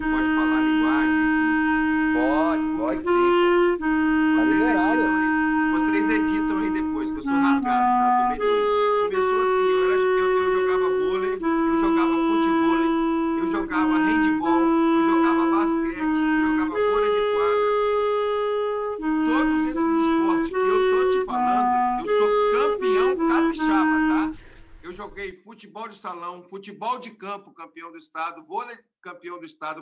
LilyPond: \new Staff \with { instrumentName = "clarinet" } { \time 4/4 \tempo 4 = 79 dis'1 | f'4 dis'2.~ | dis'4. cis'8 b4 gis'4 | fis'2. e'4~ |
e'2 dis'4 e'4~ | e'4 dis'4 gis'2~ | gis'4 dis'4 e'4 fis'4 | b4 gis'4 fis'8 e'8 dis'4 | }